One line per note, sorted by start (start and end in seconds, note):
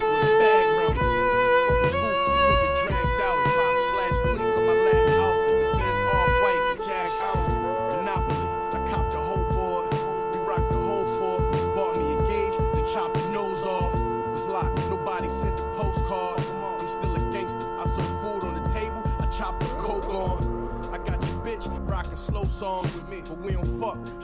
0.00 0.93 A4
0.95 1.91 B4
1.91 2.88 C#5
2.91 4.36 B4
4.36 5.79 A4
5.79 6.76 B4
6.77 21.77 A4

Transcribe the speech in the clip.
with a bag round it. Fuck a booth, you could get dragged out it. Splash clique on my last outfit, the Benz off white, the Jag Alms. Monopoly, I copped the whole board. We rocked the whole four, bought me a gauge, then chopped the nose off. Was locked, nobody sent a postcard. I'm still a gangster. I serve food on the table, I chopped the coke on. I got your bitch rocking slow songs with me, but we don't fuck.